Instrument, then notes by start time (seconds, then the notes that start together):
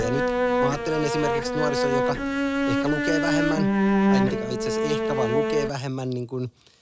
cello
0.00 B3
0.73 A#3
1.42 B3
2.17 C#4
2.86 D4
3.55 G3
4.30 A3